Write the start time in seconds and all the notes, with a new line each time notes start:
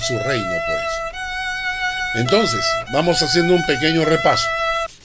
0.00 E5
1.12 F#5
2.25 E5
2.86 F#5
4.02 E5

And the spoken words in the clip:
su reino por eso. Entonces, vamos haciendo un pequeño repaso.